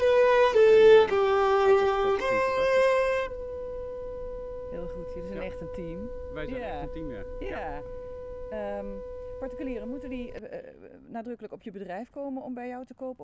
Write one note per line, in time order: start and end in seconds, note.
0.00 0.54 B4
0.54 1.08 A4
1.09 2.18 G4
2.20 3.27 C5
3.27 10.36 B4